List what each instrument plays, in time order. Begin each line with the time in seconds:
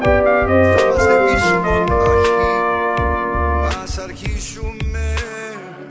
0.00 tuba B3, trombone G4, horn D5, trumpet G5
0.25 trumpet F5
0.46 tuba C4, horn C5, trumpet D#5
0.73 tuba A#3
0.96 tuba A3, trombone C4, trumpet F5
1.18 tuba G3
1.40 tuba F3, trombone F4, horn A#4
1.62 horn A4, trumpet D#5
1.87 tuba A#3, horn A#4, trumpet D5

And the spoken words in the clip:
Θα είμαστε εμείς μοναχοί Μας αρχίσουμε